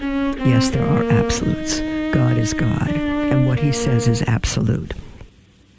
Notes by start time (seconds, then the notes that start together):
0.00 C#4
0.38 C4
0.72 A#3
1.41 D#4
2.85 D4
3.55 A#3